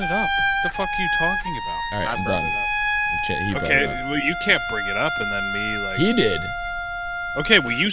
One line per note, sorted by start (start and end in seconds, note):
0.00 0.71 G5
0.74 1.44 G#5
1.44 2.14 A#5
2.14 3.55 G#5
3.55 7.83 F5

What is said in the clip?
it up. What the fuck are you talking about? All right, I I'm done. it up. He okay, it up. well, you can't bring it up and then me like. He did. okay, well, you